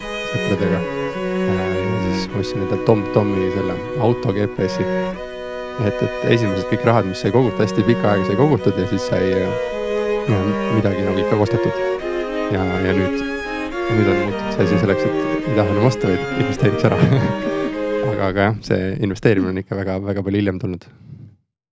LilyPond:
<<
  \new Staff \with { instrumentName = "violin" } { \time 4/4 \tempo 4 = 105 dis''4 cis''2. | b'1 | cis''4 dis''2.~ | dis''4 cis''2 dis''4~ |
dis''1 | cis''4 dis''4 f''8 cis''8 gis''4 | f''4 dis''8 cis''8 c''8 cis''8 c''4 | f''4 dis''4 cis''4 c''4 | }
  \new Staff \with { instrumentName = "violin" } { \time 4/4 b'2. ais'4 | fis'1 | ais'4 b'2.~ | b'4 ais'2 b'4~ |
b'2 cis''4 c''4 | ais'4 gis'2. | cis''8 c''8 ais'8 gis'8 g'4 gis'4~ | gis'4 g'8 gis'8 ais'8 g'8 gis'4 | }
  \new Staff \with { instrumentName = "viola" } { \time 4/4 gis'2 fis'4. e'8 | dis'1 | fis'1~ | fis'1~ |
fis'4 gis'4 ais'4 gis'4 | f'8 fis'8 f'8 dis'8 cis'4. dis'8 | f'4 ais4 dis'2 | cis'8 c'8 ais4 dis'2 | }
  \new Staff \with { instrumentName = "cello" } { \time 4/4 gis8 fis8 f8 cis8 fis4 fis,4 | b,1 | fis4 b2.~ | b4 fis2 b4~ |
b8 ais8 gis4 g4 gis4 | ais4 c'4 cis'4. c'8 | ais8 gis8 g8 f8 dis4 gis4 | cis4 dis8 f8 g8 dis8 gis4 | }
>>